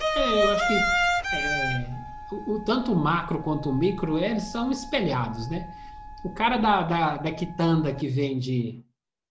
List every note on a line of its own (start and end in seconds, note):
0.00 0.59 D#5
0.59 1.21 F5
1.23 1.84 G5
1.84 8.01 G#5